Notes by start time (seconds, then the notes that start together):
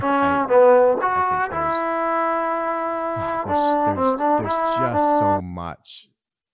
0.01 C#4
0.48 B3
1.01 F#4
1.51 E4
3.47 D4
3.95 C4
4.18 D4
4.43 E4
4.92 D4